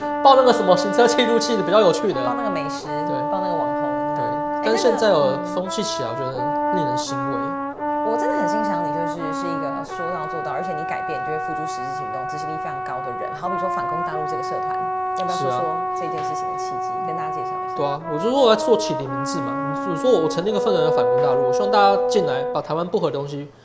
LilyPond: \new Staff \with { instrumentName = "trombone" } { \time 4/4 \tempo 4 = 85 d'2. cis'4 | d'1 | e'4 d'4 cis'4 d'4~ | d'4 cis'4 fis'2~ |
fis'2. f'4 | fis'1~ | fis'4. e'8 dis'4 cis'4~ | cis'4 b2. | }